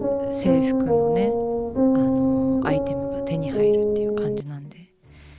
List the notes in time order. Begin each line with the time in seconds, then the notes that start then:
0.00 C#4
0.45 C4
0.87 A#3
1.75 C4
2.66 C#4
3.53 G#3